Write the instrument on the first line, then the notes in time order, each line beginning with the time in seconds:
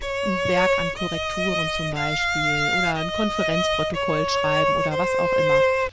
violin
0.01 C#5
0.96 D#5
1.96 F5
2.94 D#5
3.93 C#5
4.90 C5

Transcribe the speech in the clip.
Ein Berg an Korrekturen zum Beispiel oder ein Konferenzprotokoll schreiben oder was auch immer.